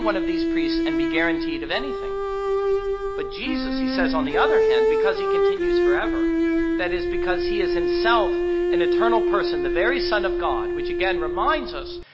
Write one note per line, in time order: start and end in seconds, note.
0.00 1.69 E4
1.71 3.42 G4
3.44 4.29 C4
4.29 5.14 A4
5.14 5.57 G4
5.58 6.00 F4
6.02 6.86 E4
6.86 12.00 F4